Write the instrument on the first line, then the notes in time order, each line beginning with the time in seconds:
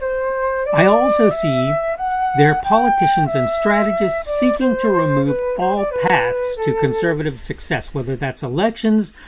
flute
0.00 C5
0.65 D5
1.30 E5
1.96 F#5
2.63 G5
3.25 E5
4.25 D5
4.59 C5
5.25 B4
5.60 C5
5.76 D5
5.90 B4
6.56 A4